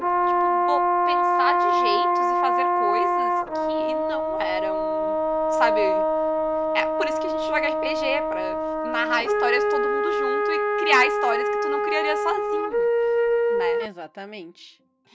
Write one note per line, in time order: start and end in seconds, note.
0.00 3.46 F4
3.47 9.24 D#4
9.25 12.71 G#4
12.71 13.86 A#4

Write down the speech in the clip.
tipo, pensar de jeitos e fazer coisas que não eram, sabe? É por isso que a gente joga RPG, pra narrar histórias todo mundo junto e criar histórias que tu não criaria sozinho né? Exatamente.